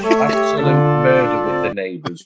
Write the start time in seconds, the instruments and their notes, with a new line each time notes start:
0.00 double bass A3, saxophone A4, trumpet C#5, clarinet E5
0.30 saxophone G4
0.57 double bass D3, saxophone F4, trumpet A4, clarinet D5
1.15 double bass D4
1.44 double bass C4